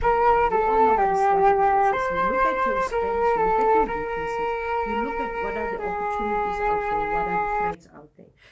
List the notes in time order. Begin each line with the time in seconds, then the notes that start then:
0.01 A#4
0.50 A4
0.97 G4
1.92 C5
2.91 A#4
3.37 A4
3.87 A#4
5.78 G#4